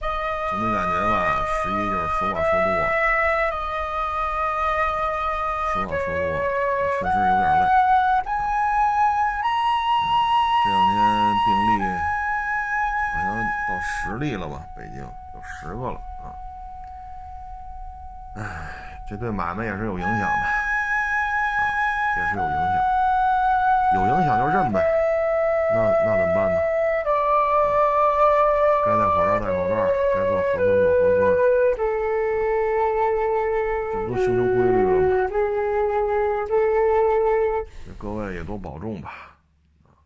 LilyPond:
\new Staff \with { instrumentName = "flute" } { \time 4/4 \tempo 4 = 51 dis''2 e''4 dis''4~ | dis''4 cis''4 fis''4 gis''4 | ais''2 gis''2 | fis''1~ |
fis''4 gis''2 fis''4~ | fis''4 e''2 d''4~ | d''4 cis''4 b'4 a'4~ | a'4 fis'4 gis'4 a'4 | }